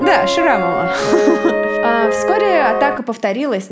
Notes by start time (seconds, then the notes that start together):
0.00 C#4 F4 C#5 F5
0.49 F#4
0.97 G#3 G#4 D#5
1.46 D#4
1.98 G#4 C5
2.49 F#4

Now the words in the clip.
Да, Шрамова. А, Вскоре атака повторилась.